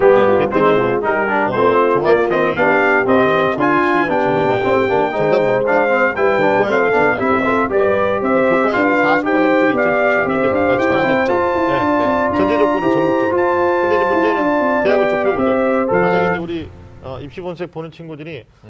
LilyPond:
<<
  \new Staff \with { instrumentName = "trumpet" } { \time 4/4 \tempo 4 = 117 g'4 c''4 ais'4 c''4 | d''8 dis''8 f''4 dis''4 gis''4 | g''2. f''4 | g''4 f''4 e''4 d''4 |
e''4 f''4 g''4 f''4 | e''8 f''8 g''4 a''2 | ais''2 a''2~ | a''4 g''8. f''16 e''4 f''4 | }
  \new Staff \with { instrumentName = "horn" } { \time 4/4 g'8 f'8 dis'8 f'8 g'4 f'4~ | f'4 g'2 f'4 | g'2 c''2 | b'4 a'4 g'8 a'8 b'4 |
c''4 b'4 c''4 d''4 | c''2. d''4~ | d''4 c''2. | d''2 c''2 | }
  \new Staff \with { instrumentName = "trombone" } { \time 4/4 b4 c'4 dis'8 d'8 c'4 | ais8 c'8 d'4 c'4 f'4 | d'4 c'8 d'8 dis'4 d'8 c'8 | e'8 d'8 c'8 d'8 e'8 f'8 g'4~ |
g'4 f'4 g'2~ | g'4. e'8 f'2~ | f'4 g'4 f'2~ | f'4 g'2 a'4 | }
  \new Staff \with { instrumentName = "tuba" } { \time 4/4 g4 gis4 g4 a4 | ais4 b4 c'4 d'4 | b4 c'8 ais8 gis2 | g4 a8 b8 c'4 g4 |
c'4 d'4 dis'4 b4 | c'8 d'8 e'8 c'8 f'8 e'8 d'8 c'8 | d'4 e'4 f'4. e'8 | d'8 c'8 b4 c'4 f4 | }
>>